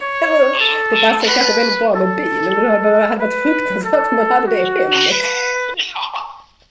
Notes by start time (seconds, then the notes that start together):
0.00 C#5
0.60 A4
1.26 B4
1.94 A4
3.19 B4
3.84 A4
4.47 F#4
5.11 B4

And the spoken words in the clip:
eller hur? Det passar kanske väldigt bra med bilen, men det hade varit fruktansvärt om man hade det i hemmet.